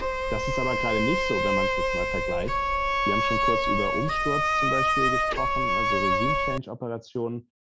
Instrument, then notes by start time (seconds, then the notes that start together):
viola
0.00 C5
2.47 C#5
4.09 D#5
5.36 C#5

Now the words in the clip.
Das ist aber gerade nicht so, wenn man es jetzt mal vergleicht. Wir haben schon kurz über Umsturz zum Beispiel gesprochen, also Regime-Change-Operationen.